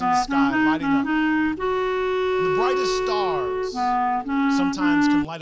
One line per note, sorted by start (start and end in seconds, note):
0.00 0.25 B3
0.28 0.50 C#4
0.50 0.76 D#4
0.79 1.03 C#4
1.03 1.54 D#4
1.57 3.72 F#4
3.72 4.23 B3
4.24 4.75 C#4
4.76 5.25 D4